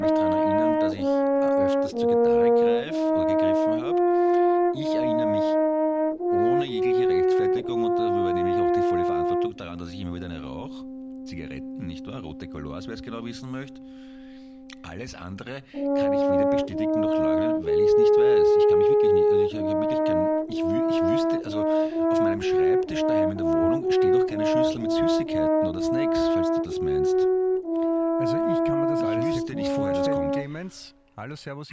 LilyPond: \new Staff \with { instrumentName = "horn" } { \time 4/4 \tempo 4 = 63 dis'4 cis'4 ais4 dis'4 | f'4 dis'4. f'8 fis'4 | f'2 c'2~ | c'1~ |
c'8 cis'4 dis'4 gis'4.~ | gis'8 dis'4 e'4 dis'8 e'8 fis'8 | dis'8 e'8 fis'8 dis'8 e'8 dis'8 e'4 | fis'4 e'2 cis'4 | }